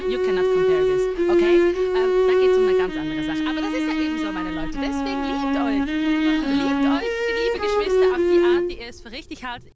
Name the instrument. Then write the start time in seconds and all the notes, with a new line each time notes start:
viola
0.00 F#4
1.17 F4
1.74 F#4
2.87 D#4
4.74 C#4
5.87 D#4
6.42 C#4
7.01 A#4
7.58 G#4
7.85 F#4
8.15 F4